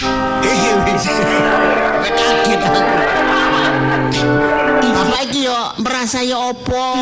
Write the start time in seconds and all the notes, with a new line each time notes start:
0.00 C3 C4 D#4 G4
0.54 A#3
1.03 D3 A3 D4 F#4
2.06 D#3 A#3 G4
2.62 D3
3.10 C3 D#4 A4
4.14 D3 D4 F#4
4.62 C4